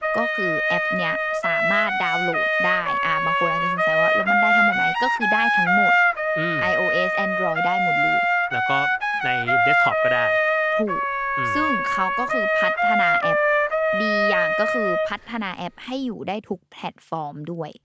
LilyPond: \new Staff \with { instrumentName = "trumpet" } { \time 4/4 \tempo 4 = 127 dis''2. e''4 | fis''4 dis''4 cis''2 | dis''4 f''4 fis''8 ais''8 gis''4 | f''4 dis''2. |
f''2 fis''4 gis''8 fis''8 | f''4 dis''2 cis''4~ | cis''2 dis''4 f''4 | d''4 dis''2. | }